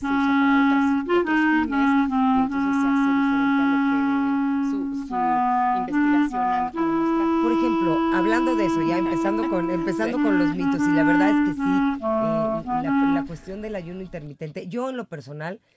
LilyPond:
\new Staff \with { instrumentName = "clarinet" } { \time 4/4 \tempo 4 = 145 cis'2~ cis'8 f'8 dis'4 | cis'4 c'4 cis'2~ | cis'1~ | cis'16 b2 d'4 b8.~ |
b16 e'2.~ e'8.~ | e'1~ | e'8 d'4 cis'8 d'2 | cis'4 a4. b8 cis'4 | }